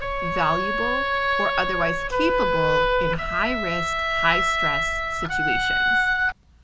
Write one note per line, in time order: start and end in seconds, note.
0.00 2.11 C#5
2.11 3.16 B4
3.18 5.28 E5
5.28 6.32 F#5